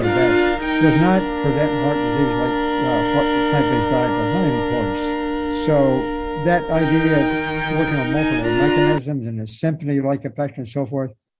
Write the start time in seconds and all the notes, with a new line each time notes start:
0.00 D4 F4 F5
0.06 A#4
0.58 D#4 G5
1.12 A#3 D4 F5
6.73 D#4 G5
7.31 D#3
7.89 D#4
8.15 G#5
8.41 D4 F4 A#5